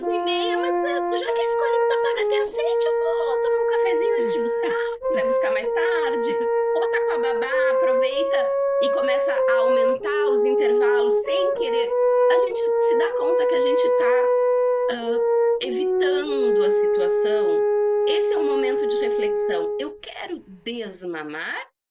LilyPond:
\new Staff \with { instrumentName = "horn" } { \time 4/4 \tempo 4 = 96 f'2 ais'4. gis'8 | ais'1 | c''4 ais'2. | c''4 cis''2 c''4 |
gis'2 cis''8 ais'8 b'4 | ais'4 b'2. | ais'4 fis'4 gis'2~ | gis'1 | }